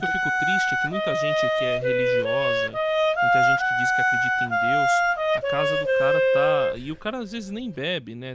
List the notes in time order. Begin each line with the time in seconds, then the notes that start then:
0.00 F#5
0.91 D#5
1.82 B4
2.24 C#5
2.73 D#5
3.15 F5
3.59 F#5
4.49 F5
5.16 D#5
5.42 C#5
5.85 C5